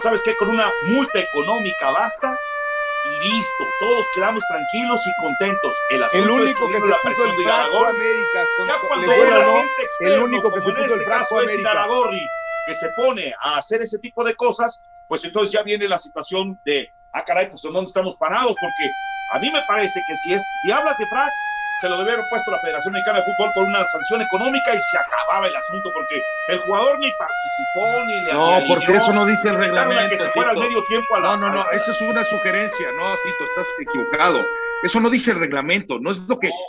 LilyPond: \new Staff \with { instrumentName = "trumpet" } { \time 4/4 \tempo 4 = 55 ais'4 dis''4 d''4 c''4 | f''4 d''4 c''4 ais'4 | c''4 d''2 e''4 | f''1~ |
f''4 g''2 gis''4 | fis''4 f''4 fis''8 f''8 dis''4~ | dis''4 f''4 fis''8 f''8 dis''4 | cis''4 dis''4 b'4 ais'4 | }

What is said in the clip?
¿Sabes qué? Con una multa económica basta y listo. Todos quedamos tranquilos y contentos. El, asunto El es único que vino se la puso el. América. Con, Ya cuando era no, gente externo, el único que como se en puso el este frac caso es América. Iraragorri, que se pone a hacer ese tipo de cosas, pues entonces ya viene la situación de, ah, caray, pues ¿en dónde estamos parados? Porque a mí me parece que si, es, si hablas de frac, se lo debe haber puesto la Federación Mexicana de Fútbol con una sanción económica y se acababa el asunto, porque el jugador ni participó, ni le No, porque eso no dice el reglamento. que se fuera al medio tiempo a la... No, no, no, esa es una sugerencia. No, Tito, estás equivocado. Eso no dice el reglamento, no es lo que No.